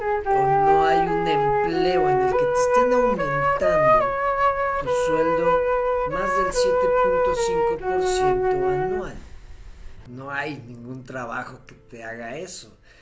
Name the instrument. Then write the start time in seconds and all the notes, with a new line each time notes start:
flute
0.00 G#4
0.25 G4
1.06 G#4
1.71 F#4
2.31 B4
3.17 C#5
3.60 D#5
4.00 C#5
4.85 B4
6.10 C#5
6.54 B4
7.35 A#4
7.80 F#4